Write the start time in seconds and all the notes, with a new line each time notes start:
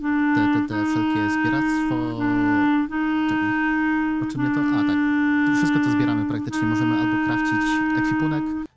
0.00 D4
0.68 D#4
2.16 D4
2.88 D#4
4.35 D4
6.48 D#4